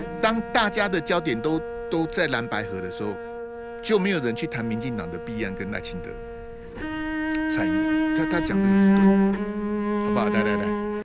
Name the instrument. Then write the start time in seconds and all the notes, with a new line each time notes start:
cello
0.00 A#3
6.80 D#4
8.49 G3
9.35 G#3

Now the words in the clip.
当大家的焦点都都在蓝白河的时候，就没有人去谈民进党的弊案跟赖清德。蔡英文的，他他讲这个是对的啊，好不好？来来来，